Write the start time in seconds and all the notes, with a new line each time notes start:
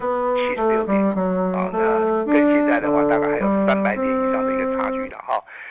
0.00 B3
0.56 A3
0.86 G3
1.14 F#3
1.71 A3
2.25 D4
2.81 D3
3.39 G3
3.94 C4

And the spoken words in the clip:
七十六点。啊，那跟现在的话，大概还有三百点以上的一个差距了哈。